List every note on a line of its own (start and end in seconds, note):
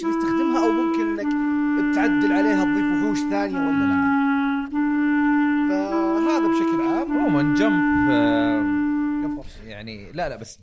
0.00 1.18 E4
1.20 3.49 D4
3.49 4.67 C#4
4.71 5.88 D4
5.88 7.05 E4
7.05 9.41 D4